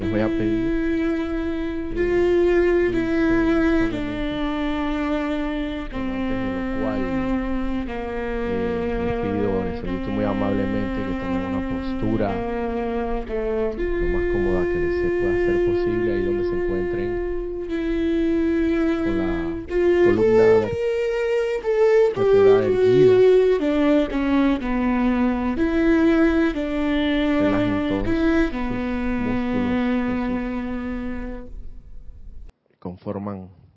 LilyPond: \new Staff \with { instrumentName = "viola" } { \time 4/4 \tempo 4 = 61 e'2 f'4 e'4 | d'2 c'2 | ais2 c'2~ | c'8 ais4 a8 f'2~ |
f'2 e'2 | f'8 a'8 ais'4 a'8 g'8 fis'4 | d'8 cis'8 b4 e'4 d'4~ | d'8 e'8 b2. | }